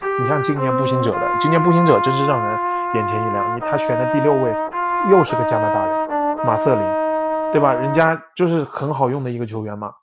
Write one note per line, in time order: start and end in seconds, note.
0.02 0.57 G4
0.57 1.12 C4
1.12 3.60 F4
3.60 4.71 D#4
4.72 5.27 F4
5.28 6.09 D#4
6.09 6.36 D4
6.36 8.03 D#4